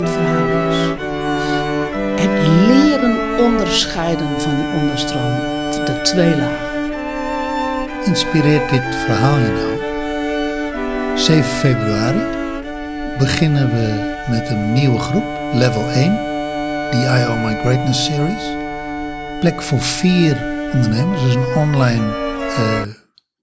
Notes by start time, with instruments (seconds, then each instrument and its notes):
0.00 cello E3, viola B3, violin G4 E5
0.50 viola C#4
0.97 cello D3, viola D4, violin F#4 F#5
1.91 cello G3, violin B4 E5
2.88 cello A3, viola C#4, violin A4
3.81 cello D3, viola D4, violin F#5
5.97 cello D4
6.92 cello C4, violin A5
7.87 cello B3, violin B4 G5
8.82 cello C#4, viola E4, violin A4
9.77 cello D4, viola D4, violin F#5
10.71 viola B3, violin G4 E5
11.65 cello C#4, viola E4, violin A4
12.63 viola D4, cello D4, violin F#5
14.55 cello D3
20.03 cello D4
20.94 cello B3, violin B4
21.91 cello A#3, viola C#4, violin D5
22.37 violin C#5 E5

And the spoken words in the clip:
het verhaal is. Het leren onderscheiden van die onderstroom, de twee lagen. Inspireert dit verhaal je nou? 7 februari beginnen we met een nieuwe groep, level 1 die I My Greatness Series. Plek voor vier ondernemers. Dat is een online uh,